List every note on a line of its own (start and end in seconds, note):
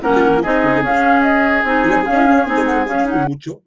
0.00 0.43 A#3
0.00 0.41 C#4
0.00 0.42 A#4
0.00 0.42 F#5
0.42 0.81 C4
0.42 0.84 D#4
0.42 3.27 G#4
0.42 0.83 D#5
0.81 1.63 C#4
0.81 1.65 C#4
0.81 1.22 F5
1.22 1.63 D#5
1.63 2.04 C4
1.63 2.04 D#4
1.63 2.06 G#5
2.04 2.45 C#4
2.04 2.47 C#4
2.04 2.46 F5
2.45 2.87 C4
2.45 2.86 D#4
2.45 2.65 G#5
2.65 2.86 F#5
2.86 3.04 C#4
2.86 3.27 C#4
2.86 3.08 F5
3.04 3.24 D#4
3.04 3.27 F#5